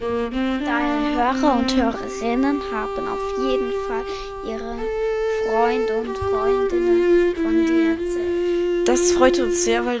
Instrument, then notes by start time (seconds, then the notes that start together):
viola
0.01 A#3
0.32 C4
0.60 D4
1.29 C4
1.94 G4
4.77 A4
6.06 G4
6.70 F4
7.36 E4
7.97 F4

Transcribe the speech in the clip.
Deine Hörer und Hörerinnen haben auf jeden Fall ihre Freunde und Freundinnen von dir erzählt. Das freut uns sehr, weil